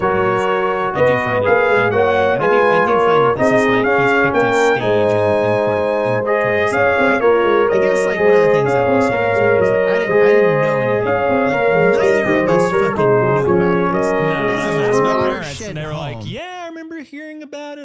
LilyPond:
<<
  \new Staff \with { instrumentName = "trumpet" } { \time 4/4 \tempo 4 = 125 cis''2 dis''4 f''4 | fis''4 gis''4 cis''4 dis''4 | f''4 g''4 gis''2~ | gis''4 dis''4 f''4 cis''4 |
dis''2 f''2 | dis''2. f''4~ | f''4 dis''4 cis''4 c''4 | cis''4 dis''2. | }
  \new Staff \with { instrumentName = "horn" } { \time 4/4 ais'2 b'2 | cis''4 b'4 ais'4 gis'4~ | gis'4 ais'4 c''2~ | c''2 cis''4 f'4 |
cis''4 c''4 cis''2~ | cis''4 c''2 cis''4~ | cis''4. c''4 ais'8 gis'4~ | gis'4 ais'4 gis'4. fis'8 | }
  \new Staff \with { instrumentName = "trombone" } { \time 4/4 fis'2. gis'4 | fis'4 f'2 dis'4 | cis'2 dis'2~ | dis'4 gis'2 ais'4~ |
ais'4 gis'2 ais'4~ | ais'4 gis'2. | ais'4. g'8 gis'8 ais'8 dis'4 | cis'2. c'4 | }
  \new Staff \with { instrumentName = "tuba" } { \time 4/4 fis2 b4 ais8 gis8 | ais4 gis4 ais4 c'4 | cis'4 ais4 gis2~ | gis2 cis'8 c'8 ais8 gis8 |
fis4 gis4 cis'8 c'8 ais8 gis8 | fis4 gis2 cis'8 c'8 | ais8 gis8 g8 dis8 f8 g8 gis8 fis8 | f4 fis4 gis2 | }
>>